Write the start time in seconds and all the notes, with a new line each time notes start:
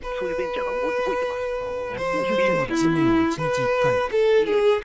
0.03 B4
1.97 C5
2.69 E4
3.38 B4
4.11 A4
4.46 G#4